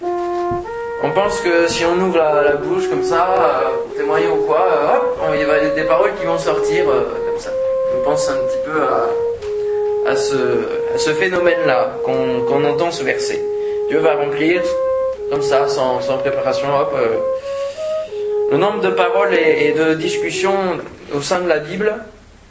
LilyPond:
\new Staff \with { instrumentName = "horn" } { \time 4/4 \tempo 4 = 93 f'4 ais'2~ ais'8 gis'8 | fis'4 b'8 ais'8 gis'4 ais'8 b'8 | cis''4 c''8 cis''8 gis'4 ais'8 c''8~ | c''4. ais'4 gis'4.~ |
gis'8 ais'4 c''4 ais'4. | gis'2~ gis'8 c''4 gis'8~ | gis'8 cis''2 c''8 cis''8 dis''8 | gis'4 ais'2 gis'8 fis'8 | }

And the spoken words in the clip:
On pense que si on ouvre la, bouche comme ça, euh, pour témoigner ou quoi, euh, hop, il y a des paroles qui vont sortir comme ça. On pense un petit peu à, ce, phénomène-là qu'on entend ce verset. Dieu va remplir comme ça, sans, préparation, hop. Euh, le nombre de paroles et, de discussions au sein de la Bible,